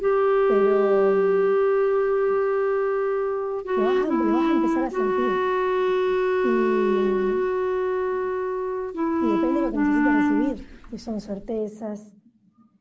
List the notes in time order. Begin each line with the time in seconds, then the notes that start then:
0.00 G4
3.64 F#4
4.07 E4
4.91 F#4
8.94 E4
9.72 D4